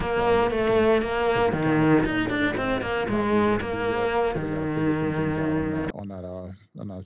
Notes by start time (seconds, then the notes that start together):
0.00 A#3
0.50 A3
1.01 A#3
1.52 D#3
2.05 D#4
2.29 D4
2.56 C4
2.81 A#3
3.08 G#3
3.60 A#3
4.35 D#3